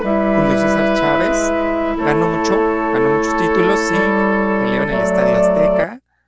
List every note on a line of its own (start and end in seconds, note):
0.00 0.99 G3
0.00 4.88 E4
0.00 1.94 B4
0.00 1.97 E5
0.99 1.96 G#3
1.97 3.90 A3
1.97 5.84 A4
1.97 4.88 C#5
3.91 4.88 G3
4.88 5.84 F#3
4.88 5.84 A3
4.88 5.84 D5